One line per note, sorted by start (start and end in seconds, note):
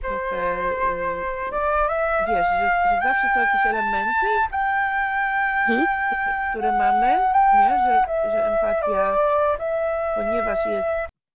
0.02 1.51 C5
1.51 1.88 D5
1.88 2.26 E5
2.26 3.00 F5
3.00 3.72 G5
3.72 4.47 A5
4.51 6.57 G5
6.58 7.33 F#5
7.33 7.68 G5
7.68 8.05 F#5
8.06 8.81 E5
8.81 9.56 D5
9.58 11.08 E5